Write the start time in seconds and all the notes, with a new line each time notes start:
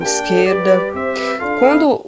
0.00 A#3 D4 G4 G5
0.26 A3 A4
0.45 G3 G4 B4 D5
0.93 C4 C5 E5
1.16 B4
1.38 D4 F4 A4 F5
1.63 C4 E4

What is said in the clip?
esquerda. Quando